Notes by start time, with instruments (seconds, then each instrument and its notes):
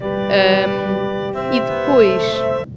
0.00 cello G3, horn G4 B4, clarinet D5
1.33 cello C4, horn C5, clarinet E5
1.67 cello B3
1.98 cello A3, horn A4
2.32 horn C5 E5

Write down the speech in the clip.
Ahm, e depois,